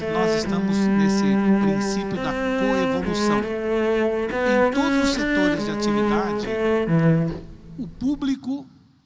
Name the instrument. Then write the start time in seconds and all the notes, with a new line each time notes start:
cello
0.00 A3
0.46 G3
2.15 C4
3.04 G#3
3.43 A3
4.31 B3
4.72 C#4
5.17 D4
5.57 G#3
6.46 A3
6.87 E3